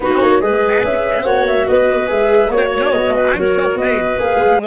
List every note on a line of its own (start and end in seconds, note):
0.00 0.19 B3
0.00 0.40 D#4
0.00 0.42 F#4
0.00 0.20 B4
0.20 0.41 A#3
0.20 0.41 C#5
0.40 0.83 G#3
0.40 1.24 G#4
0.40 1.24 B4
0.40 0.83 D#5
0.83 1.24 C#4
0.83 1.24 E5
1.24 1.66 A#3
1.24 2.07 F#4
1.24 1.66 C#5
1.24 1.45 F#5
1.46 1.67 E5
1.67 2.09 B3
1.67 2.52 B4
1.67 2.09 D#5
2.07 2.49 G#3
2.07 2.49 G#4
2.07 2.51 E5
2.49 2.91 A#3
2.49 4.18 F#4
2.49 2.91 C#5
2.49 3.15 C#5
2.91 3.33 B3
2.91 3.33 D#5
3.15 3.36 B4
3.34 3.74 F#3
3.34 3.79 A#4
3.34 3.77 C#5
3.74 4.16 B3
3.74 4.59 B4
3.74 4.19 D#5
4.18 4.39 A#3
4.18 4.59 G#4
4.18 4.59 F5
4.39 4.59 G#3